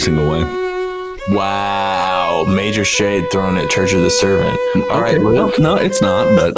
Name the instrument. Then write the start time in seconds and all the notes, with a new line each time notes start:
violin
0.00 F#4
1.18 C#5
2.93 B4
5.89 C5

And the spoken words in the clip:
single way. Wow. Major shade thrown at Church of the Servant. All right, Okay, Luke. no, it's not, but